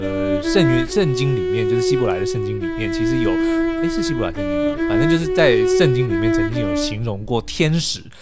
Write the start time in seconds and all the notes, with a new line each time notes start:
0.00 D4
0.43 E4
0.88 F#4
2.60 E4
4.35 D4
4.77 E4
5.22 F#4
6.09 E4
6.53 D4